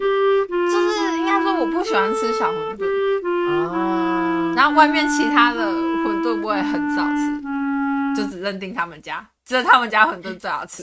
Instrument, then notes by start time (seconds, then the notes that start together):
clarinet
0.00 G4
0.48 F4
0.94 E4
1.83 A4
2.78 G4
3.21 F4
3.69 E4
4.62 D4
5.53 E4
6.48 D4
7.40 C#4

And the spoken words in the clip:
就是应该说我不喜欢吃小馄饨啊。然后外面其他的馄饨我也很少吃，就只认定他们家，只有他们家馄饨最好吃。